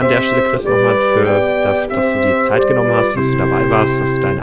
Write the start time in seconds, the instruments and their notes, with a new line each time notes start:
0.00 tuba C4, viola G4, horn C5, trumpet E5
0.63 tuba G3, horn B4, trumpet D5
1.24 tuba B3, horn D5, trumpet G5
1.89 tuba C4, horn C5, trumpet E5
2.52 tuba G3, trumpet D5
2.82 viola F4, horn B4
3.14 tuba C3, viola E4, horn G4, trumpet C5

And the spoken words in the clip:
an der Stelle, Chris, nochmal für, dass du dir Zeit genommen hast, dass du dabei warst, dass du deine